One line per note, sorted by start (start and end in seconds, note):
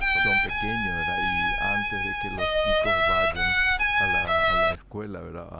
0.00 0.47 G5
0.49 2.38 G#5
2.38 2.85 D#5
2.85 3.32 E5
3.35 3.79 F#5
3.79 4.26 G#5
4.27 4.74 E5